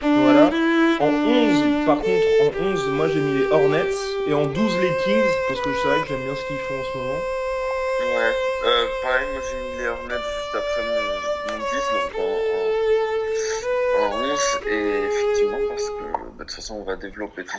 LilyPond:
\new Staff \with { instrumentName = "violin" } { \time 4/4 \tempo 4 = 119 d'4 e'4 d'2 | a'4 g'2.~ | g'4 c''2 b'4 | c''1~ |
c''1 | d''2. cis''4 | a'2. b'4 | cis''4 gis'2. | }